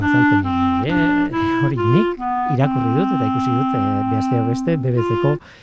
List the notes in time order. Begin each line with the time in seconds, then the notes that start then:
0.00 D4
0.43 C4
0.87 D4
1.29 E4
1.74 F4
2.16 B3
2.58 C4
4.94 F4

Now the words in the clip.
azalpenik nahi, eh? hori nik irakurri dut eta ikusi dut e, behazteak beste BBC-ko